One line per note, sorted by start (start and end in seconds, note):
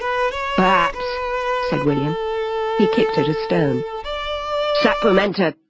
0.00 0.31 B4
0.31 0.93 C#5
0.93 1.86 B4
1.88 4.04 A4
4.04 5.27 D5